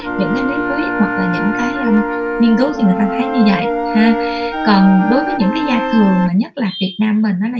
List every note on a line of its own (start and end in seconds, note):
0.00 1.82 A#2
0.00 2.69 D4
0.00 3.16 F4
0.00 2.69 A#4
1.82 2.71 A#3
2.70 3.60 A3
2.70 3.60 C4
2.70 4.51 F5
3.18 3.62 C5
3.60 4.49 A#3
3.60 4.52 D4
3.60 5.40 A#4
4.51 6.30 D#4
4.51 4.97 D#4
4.51 5.38 G5
4.97 5.40 D4
5.38 6.29 C4
5.38 6.29 C5
5.38 6.28 A5